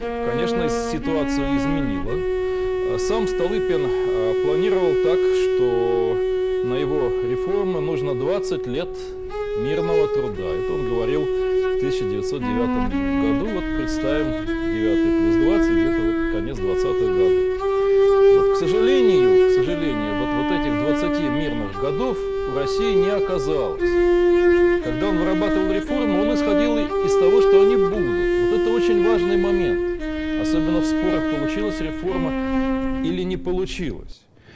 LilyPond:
\new Staff \with { instrumentName = "viola" } { \time 4/4 \tempo 4 = 58 ais4 cis'4 fis'2~ | fis'1~ | fis'4 gis'4 fis'2 | b8 cis'8 dis'4 e'2 |
fis'4 g'4 fis'4 d'4~ | d'4 g'2 f'4 | dis'4 d'4 g'4 f'4~ | f'4 dis'2 c'4 | }